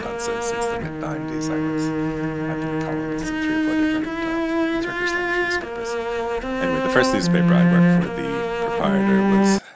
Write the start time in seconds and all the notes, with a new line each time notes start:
0.00 A#3
0.82 D#3
3.23 D#4
4.04 E4
4.83 F4
5.62 A#3
6.42 C4
7.21 F3
8.04 A#3
8.82 G3